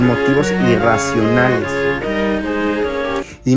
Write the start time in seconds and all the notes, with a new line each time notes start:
0.00 C#4 F4 G#4 C#5
0.38 F#3 F#4 A#4
0.58 C5 D#5
0.77 C#3 C#5 F5
0.84 G#4
1.20 G#3 C5 D#5
1.42 F#4
1.60 C#3 F4 G#4 C#5
2.00 G3 D#4 A#4 D#5
2.41 G#3 G#4 C5
2.82 A#3 C#4 C#5
3.04 G4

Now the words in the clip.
motivos irracionales. Y